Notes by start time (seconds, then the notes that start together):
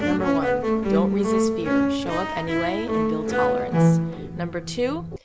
0.00 D4
0.21 C#4
0.41 B3
0.62 A3
0.83 G3
1.24 A3
1.64 C#4
2.09 D#4
2.47 E4
2.87 A3
3.31 B3
3.72 E3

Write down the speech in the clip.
Number one, don't resist fear. Show up anyway and build tolerance. Number two,